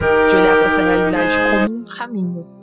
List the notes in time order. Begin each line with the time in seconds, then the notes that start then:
0.00 D#3 D#4 G4 A#4
1.13 G#3 G#4 C5